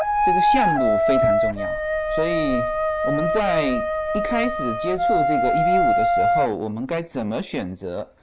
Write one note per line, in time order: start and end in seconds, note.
0.00 0.76 G#5
0.76 1.52 E5
1.55 4.96 D#5
4.96 6.46 F5